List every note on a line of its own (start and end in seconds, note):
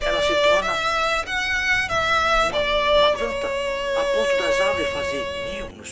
0.01 0.61 D5
0.61 1.25 E5
1.26 1.88 F#5
1.88 2.51 E5
2.52 3.15 D5
3.16 5.68 C#5